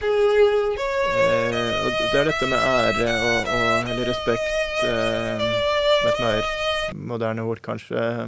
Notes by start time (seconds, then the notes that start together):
0.01 G#4
0.77 C#5
1.52 D#5
2.28 E5
3.06 F#5
3.45 E5
3.86 D#5
5.38 D5
6.14 D#5